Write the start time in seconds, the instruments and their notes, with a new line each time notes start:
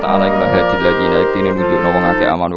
0.00 bassoon G3, clarinet A#3, oboe A#4, flute D#5
0.40 bassoon F3, flute D5
0.78 bassoon D#3, clarinet G4, flute C5
1.56 bassoon F3, clarinet F4, oboe A4
1.97 clarinet D#4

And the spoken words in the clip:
taala iku hadil ladina yaktine nunjukno wong akeh amanu